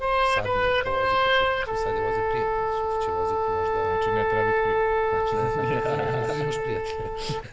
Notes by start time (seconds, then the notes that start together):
0.00 C5
0.44 B4
0.84 C5
1.66 A4